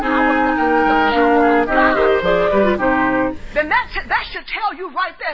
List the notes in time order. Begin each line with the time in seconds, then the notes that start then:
0.00 C4 D#4 G#4 G#5
0.56 A#3 A#4 G5
0.85 G#3
1.10 A#3 D4 F5
1.41 G#4
1.66 C4 D#4 G4 D#5
1.93 D#3 G4 C5
2.21 F3 G#4 D5
2.50 G3 G4 B4
2.64 F4
2.77 C3 D#4 G4 C5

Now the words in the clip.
power of God, that the power of God provides, then that should, that should tell you right there.